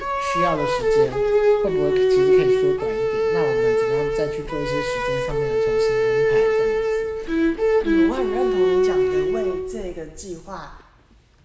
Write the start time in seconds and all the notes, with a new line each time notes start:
0.00 C#5
0.56 B4
0.81 A4
1.11 G#4
1.67 F#4
2.78 A4
4.48 B4
5.30 A4
7.27 E4
7.58 A4
7.85 E4
8.12 F#4